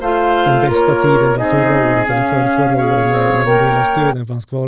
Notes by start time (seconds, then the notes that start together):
0.00 A3 F4 C5 F5
0.68 A#3 A#4 C#5
1.35 C4 D#4 G#4 D#5
2.04 C#4 F5
2.77 G#4 C#5
3.11 C4
3.44 A#3 A#4 G5